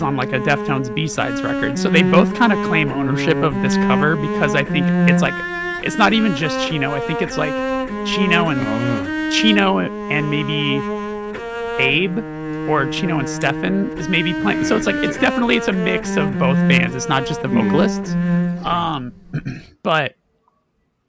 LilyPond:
\new Staff \with { instrumentName = "cello" } { \time 4/4 \tempo 4 = 103 gis2 cis'4 fis4 | gis4 cis4 g4 gis4 | f4 f'4 dis'8 cis'8 c'8 ais8~ | ais8 c'4 gis4 cis'4 dis'8~ |
dis'8 gis2. ais8~ | ais8 dis2.~ dis8 | dis'4. d'8 c'8 ais8 a8 g8 | f4 ais4 g4 f4 | }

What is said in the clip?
on like a Deftones B sides record. So they both kind of claim ownership of this cover because I think it's like it's not even just Chino. I think it's like Chino and Oh, Chino and maybe Abe or Chino and Stefan is maybe playing. So it's like it's definitely it's a mix of both bands. It's not just the vocalists. Um, but